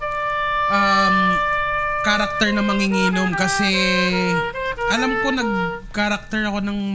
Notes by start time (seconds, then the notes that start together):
0.00 D5
2.45 C5
2.90 A#4
3.12 G#4
3.30 G4
3.72 C5
4.11 A#4
4.53 C5
4.77 A#4
4.94 A4
5.39 A#4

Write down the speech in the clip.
um, character na manginginom kasi alam ko nag-character ako ng